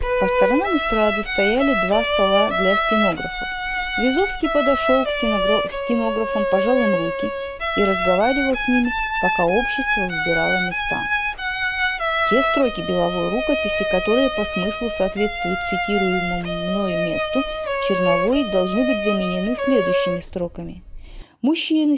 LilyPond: \new Staff \with { instrumentName = "violin" } { \time 4/4 \tempo 4 = 95 b'4 e''4 fis''8 e''8 d''4 | e''4 fis''2 e''4 | d''4 cis''2. | e''4 fis''8 gis''8 a''4 gis''4 |
fis''4 gis''4 fis''4 e''4 | dis''1 | f''2 dis''2 | cis''4 dis''2 cis''4 | }